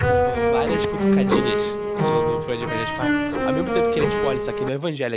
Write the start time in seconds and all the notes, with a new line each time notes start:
0.01 B3
0.34 A#3
0.68 G#3
0.98 G3
1.33 G#3
1.99 D#3
2.67 D#4
3.00 D4
3.35 C4
3.66 A#3
4.02 G#3